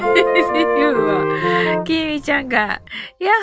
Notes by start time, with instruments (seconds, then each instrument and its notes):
0.00 tuba A3, trombone F4, horn C5, trumpet F5
0.25 trumpet D#5
0.47 tuba A#3, horn A#4, trumpet D5
0.92 tuba D#3, trombone G4, trumpet C5
1.40 tuba F3, trombone F4, horn A4
1.64 trombone D#4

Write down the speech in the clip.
自由は。きみちゃんが、やっ